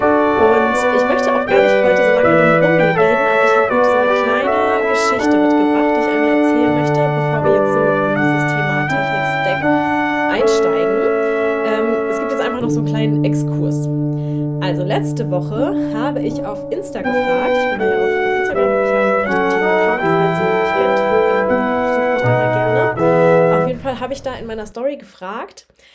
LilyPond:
<<
  \new Staff \with { instrumentName = "trumpet" } { \time 4/4 \tempo 4 = 81 d''2 g''8 fis''8 e''8 fis''16 g''16 | e''4 d''4 e''4 fis''4~ | fis''2 d''4 fis''4 | g''4 fis''4 e''2~ |
e''4 fis''2.~ | fis''2. g''4 | fis''4 e''4 fis''4 g''4~ | g''4 fis''2 e''4 | }
  \new Staff \with { instrumentName = "horn" } { \time 4/4 a'4 b'8 cis''8 d''2 | cis''4 b'4 a'2~ | a'2 b'4 a'4~ | a'1~ |
a'1~ | a'2. b'4 | fis'4 b'4 a'4 g'8 a'8 | b'2~ b'8 a'8 gis'4 | }
  \new Staff \with { instrumentName = "trombone" } { \time 4/4 fis'2 b'2 | a'4 fis'8 g'8 fis'8 e'8 d'4~ | d'1 | e'4 d'4 cis'2~ |
cis'4 d'2.~ | d'1~ | d'2 cis'8 dis'8 e'4~ | e'2 dis'4 b4 | }
  \new Staff \with { instrumentName = "tuba" } { \time 4/4 d'8 cis'8 b4 g8 fis8 e4 | a4 b4 cis'4 d'4~ | d'4 d4 g4 d4 | cis'4 d'4 a2~ |
a4 d2.~ | d4 d'4 cis'4 b4 | a4 g4 fis4 e8 fis8 | g8 a8 b4 b,4 e4 | }
>>